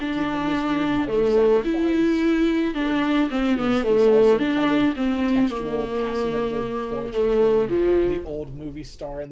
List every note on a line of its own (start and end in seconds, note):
0.00 1.08 D4
1.08 1.63 A3
1.64 2.74 E4
2.74 3.29 D4
3.30 3.57 C4
3.57 3.84 B3
3.84 4.39 A3
4.39 4.94 D4
4.95 5.50 C4
5.50 7.13 A#3
7.13 7.68 A3
7.69 8.24 F3